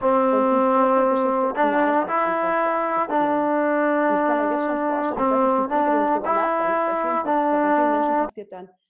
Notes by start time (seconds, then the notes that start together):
0.00 C4
1.55 D4
2.07 E4
3.08 D4
5.18 C4
5.69 D4
6.25 E4
7.25 D4